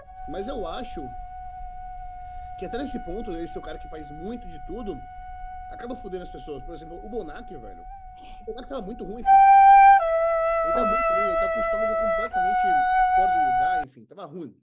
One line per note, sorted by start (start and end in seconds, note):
0.00 9.23 F#5
9.24 9.99 G5
9.99 12.30 E5
12.30 13.84 F#5